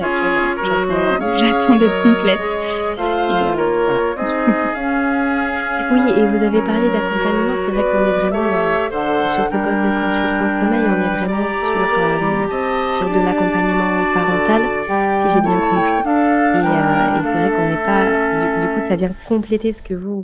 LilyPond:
<<
  \new Staff \with { instrumentName = "flute" } { \time 4/4 \tempo 4 = 101 cis''4. dis''8 f''4 dis''4~ | dis''4 f''4 cis''4 dis''4 | f''2. cis''4~ | cis''4 d''4 e''4 fis''4 |
g''2. ais''4~ | ais''4 a''2.~ | a''4 g''4 a''8 g''8 f''4 | g''4 f''8 e''2~ e''8 | }
  \new Staff \with { instrumentName = "oboe" } { \time 4/4 gis'4 ais'8 c''8 cis''2~ | cis''4 c''4 ais'4 gis'4~ | gis'2. ais'4~ | ais'4 b'4 cis''4 c''4 |
ais'2 b'4 d''4~ | d''4 dis''4 d''2~ | d''2 cis''4 a'4 | ais'4 a'2. | }
  \new Staff \with { instrumentName = "clarinet" } { \time 4/4 f'4 fis'4 gis'4 ais'4 | gis'4 f'2 dis'4 | cis'1 | fis'2 g'4 a'4 |
d'2. g'4~ | g'2. fis'4~ | fis'4 g'4 e'4 d'4~ | d'2 cis'2 | }
  \new Staff \with { instrumentName = "bassoon" } { \time 4/4 cis'4 fis4 cis'4 fis4 | gis4 a4 ais4 c'4 | cis'2 cis4 fis4~ | fis4 b4 a4 d4 |
g2.~ g8 a8 | ais8 g8 c'4 d'2 | d4 g4 a4 d'4 | g4 a2. | }
>>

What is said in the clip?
Après voilà, j'attends d'être complète et voilà. Oui et vous avez parlé d'accompagnement. C'est vrai qu'on est vraiment dans sur ce poste de consultant sommeil, on est vraiment sur, sur de l'accompagnement parental, si j'ai Mmh. bien compris et et c'est vrai qu'on n'est pas du du coup, ça vient compléter ce que vous,